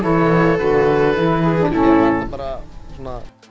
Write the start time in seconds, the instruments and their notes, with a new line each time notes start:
0.00 cello E3, saxophone E4, viola A4, oboe C#5
0.58 cello D3, saxophone F#4, oboe B4
1.14 cello E3, saxophone E4
1.42 viola G#4
1.59 saxophone D4
1.70 cello A2, saxophone C#4, viola E4, oboe A4